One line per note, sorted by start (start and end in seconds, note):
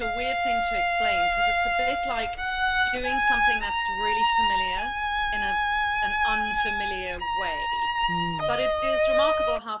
0.00 2.36 F5
2.36 2.96 F#5
3.03 3.61 G#5
3.61 4.78 A#5
4.78 7.18 G#5
7.19 8.39 A#5
8.39 9.59 D#5